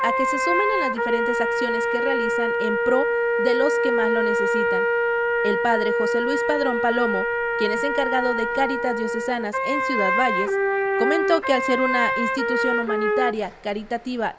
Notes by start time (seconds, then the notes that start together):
0.00 C5
0.97 A#4
9.52 C5
10.46 G4
11.43 C5
12.38 A#4
12.87 G#4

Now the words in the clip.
a que se sumen en las diferentes acciones que realizan en pro de los que más lo necesitan. El padre José Luis Padrón Palomo, quien es encargado de Cáritas Diocesanas en Ciudad Valles, comentó que al ser una institución humanitaria, caritativa